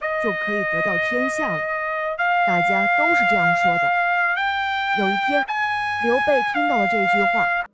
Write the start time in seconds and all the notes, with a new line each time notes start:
0.00 D#5
2.18 F5
4.35 G5
5.47 G#5
6.54 F5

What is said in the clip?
就可以得到天下了。大家都是这样说的。有一天，刘备听到了这句话，